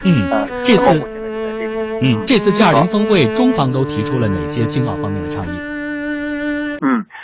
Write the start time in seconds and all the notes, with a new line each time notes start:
0.02 C#4
0.48 B3
0.93 A3
2.29 G#3
2.71 A3
3.62 D3
5.44 D4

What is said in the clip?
嗯呃，这次我现在就在这个，嗯，这次 G 二好零峰会，中方都提出了哪些经贸方面的倡议？嗯，